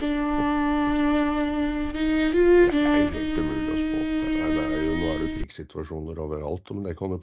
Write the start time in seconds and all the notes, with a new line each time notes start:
0.00 D4
1.94 D#4
2.33 F4
2.71 D4
3.13 D#4